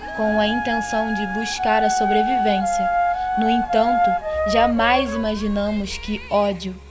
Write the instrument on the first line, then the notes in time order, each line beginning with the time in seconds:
flute
0.00 G#5
1.56 F#5
2.61 F5
3.13 F#5
3.67 F5
4.21 D#5
4.75 C#5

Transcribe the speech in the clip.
com a intenção de buscar a sobrevivência. No entanto, jamais imaginamos que ódio,